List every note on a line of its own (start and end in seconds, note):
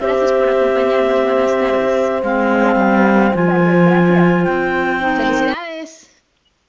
0.00 2.22 C4
0.00 2.22 G4
0.00 5.28 C5
0.00 2.22 E5
2.22 2.75 G#3
2.22 3.33 C4
2.22 3.34 F5
2.75 3.31 G3
3.33 4.46 F3
3.33 4.99 F4
3.33 4.44 G#5
4.44 5.54 C4
4.44 5.54 G5
4.99 5.54 D#4
5.28 5.54 A#4